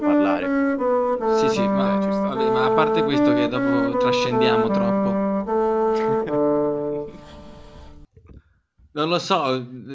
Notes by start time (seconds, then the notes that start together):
0.00 D4
0.40 C#4
0.78 B3
1.19 A3
1.54 G3
2.33 A3
3.10 D4
3.52 C#4
3.90 B3
4.30 A3
4.67 G3
5.45 A3
6.27 D3